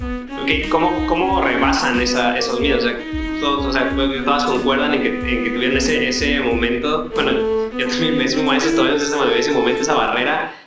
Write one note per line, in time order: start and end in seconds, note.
0.00 0.27 B3
0.28 0.58 C#4
0.60 1.20 D#4
1.20 1.79 C#4
1.80 2.38 B3
2.38 2.97 A#3
2.99 3.57 D#4
3.57 4.14 C#4
4.14 7.11 B3
7.11 7.70 A3
7.71 8.31 B3
8.31 8.61 C4
8.61 8.91 E4
8.91 10.08 A4